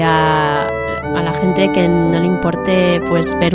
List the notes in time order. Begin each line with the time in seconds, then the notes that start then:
0.00 A3 E4 C#5
0.54 E5
1.00 D3 D4 A4 F#5
1.52 D4
2.02 C4
2.52 B3 G4 D5
2.99 C4 E5
3.25 D4 D5